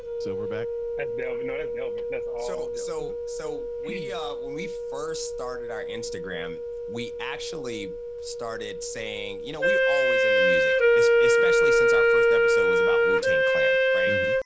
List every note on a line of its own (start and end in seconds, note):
0.00 9.59 A#4
9.59 10.79 C5
10.80 13.20 A#4
13.22 14.42 C5